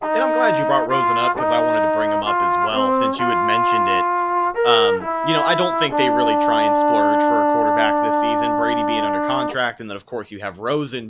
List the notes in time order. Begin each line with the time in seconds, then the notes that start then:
0.02 D#4
0.89 F4
1.37 D#4
2.26 F4
2.72 C4
3.18 F4
4.54 A#4
5.00 E4
5.90 D4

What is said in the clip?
And I'm glad you brought Rosen up because I wanted to bring him up as well since you had mentioned it. Um, you know, I don't think they really try and splurge for a quarterback this season, Brady being under contract, and then of course you have Rosen.